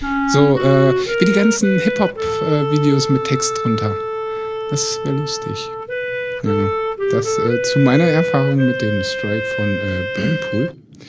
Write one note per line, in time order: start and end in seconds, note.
0.01 0.54 C#4
0.54 1.05 F#4
1.05 1.59 A#4
1.61 2.15 B4
2.15 5.88 A4
5.88 6.41 B4
6.43 6.97 A4
6.97 7.23 G4
7.23 7.49 A4
7.49 8.56 B4
8.56 10.70 C5